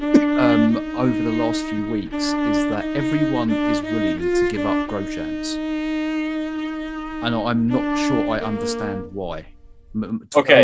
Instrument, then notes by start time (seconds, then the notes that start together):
viola
0.00 D4
0.69 D#4
2.11 D4
2.78 D#4
3.48 D4
3.82 D#4
4.19 F4
4.55 D4
4.87 D#4
7.69 D4
8.39 A#3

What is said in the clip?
um, over the last few weeks is that everyone is willing to give up Groshans, and I'm not sure I understand why. M- m- Okay.